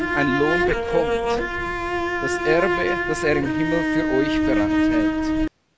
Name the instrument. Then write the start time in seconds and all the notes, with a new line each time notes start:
cello
0.00 F4
0.72 A#3
1.38 F4
3.44 D#4